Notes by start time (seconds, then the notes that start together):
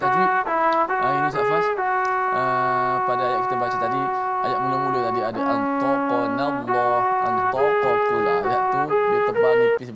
0.01 F#4
0.46 E4
0.88 F#4
1.33 G#4
1.77 F#4
5.35 C#4
6.67 F#4
7.56 G#4
8.43 F#4
8.89 G#4
9.34 A#4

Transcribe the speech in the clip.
tajwid. Uh, ini Ustaz Fas. Uh, pada ayat kita baca tadi ayat mula-mula tadi ada antaqanallah. Antaqakul. Ayat tu dia tebal nipis